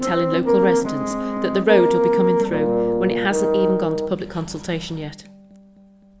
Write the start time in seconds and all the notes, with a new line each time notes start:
0.00 C4
0.45 A#3
0.83 G#3
1.67 A#3
2.48 A#2
3.29 D#3